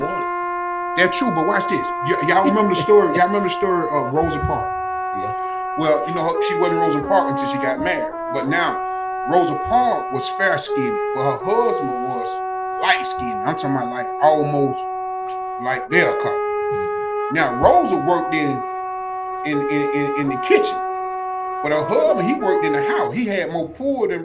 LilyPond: \new Staff \with { instrumentName = "trombone" } { \time 4/4 \tempo 4 = 83 f'1~ | f'4.~ f'16 fis'2~ fis'16~ | fis'8. gis'4 cis'4 dis'8 e'8 fis'16~ | fis'2~ fis'8. gis'4 fis'16~ |
fis'1~ | fis'2 gis'2 | fis'2. gis'4 | fis'2 e'8 fis'8 gis'4 | }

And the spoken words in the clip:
wanted. That's true, but watch this. Y- y'all remember the story? Y'all remember the story of Rosa Parks? Yeah. Well, you know, she wasn't Rosa Parks until she got married. But now Rosa Parks was fair skinned, but her husband was light skinned. I'm talking about like almost like their color. Mhm. Now Rosa worked in in in in, the kitchen, but her husband he worked in the house. He had more poor than